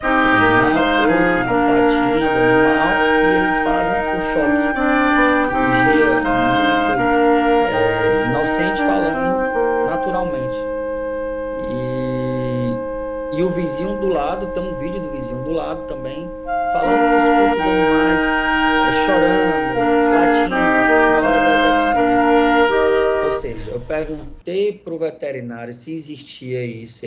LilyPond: <<
  \new Staff \with { instrumentName = "flute" } { \time 4/4 \tempo 4 = 82 dis''4 f''2 g''4~ | g''4 f''8 g''2~ g''8~ | g''8 f''2 g''4.~ | g''2 gis''2~ |
gis''1~ | gis''2~ gis''8 f''4. | g''2. f''4 | dis''4 f''2 dis''4 | }
  \new Staff \with { instrumentName = "oboe" } { \time 4/4 g'4 c''8 gis'8 ais'2~ | ais'2~ ais'8 d''4 g'8~ | g'8 c''4 ais'2~ ais'8~ | ais'8 c''2.~ c''8~ |
c''1~ | c''2. ais'4~ | ais'2.~ ais'8 gis'8 | g'4 c''4 ais'2 | }
  \new Staff \with { instrumentName = "clarinet" } { \time 4/4 dis'2 d'4 dis'4~ | dis'2~ dis'8 d'4 dis'8~ | dis'4. d'4 dis'4.~ | dis'1~ |
dis'1~ | dis'2. d'4 | dis'2. d'4 | dis'2 d'4 g'4 | }
  \new Staff \with { instrumentName = "bassoon" } { \time 4/4 c'8 ais8 gis8 f8 ais4 dis4~ | dis4 dis'4 d'8 c'8 b8 c'8 | ais8 gis4 ais4 dis4 dis'8 | d'8 c'8 ais8 gis2~ gis8~ |
gis1~ | gis2. ais4 | dis2. ais4 | c'8 ais8 gis4 ais4 dis4 | }
>>